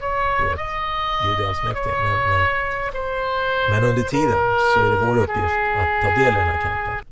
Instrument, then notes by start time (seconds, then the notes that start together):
oboe
0.00 C#5
0.56 D#5
1.74 C#5
2.93 C5
4.13 A#4
5.27 G#4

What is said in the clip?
Du vet, Gud är allsmäktig. Men, men, men under tiden så är det vår uppgift att ta del i den här kampen.